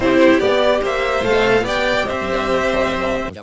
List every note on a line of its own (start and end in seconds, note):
0.00 0.39 C4
0.00 0.41 E4
0.00 0.81 G4
0.00 0.39 C5
0.39 0.80 B3
0.39 1.23 G4
0.39 0.81 D5
0.81 1.24 A#3
0.81 1.64 C5
0.81 1.24 E5
1.24 1.61 A3
1.24 1.63 A4
1.24 1.66 F5
1.61 2.03 B3
1.61 3.29 G4
1.61 2.05 D5
1.61 2.08 G5
2.07 3.29 C4
2.07 3.29 C5
2.07 3.29 E5